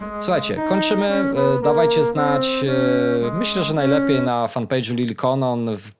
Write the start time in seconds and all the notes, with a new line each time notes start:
0.00 G#3
0.56 D#4
1.08 C#4
1.34 B3
1.61 A#3
2.14 C4
2.65 C#4
3.21 G#3
3.76 C#4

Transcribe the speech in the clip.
Słuchajcie, kończymy. E, dawajcie znać. E, myślę, że najlepiej na fanpage'u Lil Conon